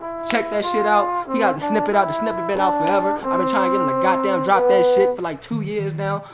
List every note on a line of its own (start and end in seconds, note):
0.00 0.62 E4
0.62 1.26 F4
1.26 1.58 C4
1.60 1.90 D4
1.90 2.55 E4
2.57 3.21 D4
3.23 4.52 C4
4.52 5.16 B3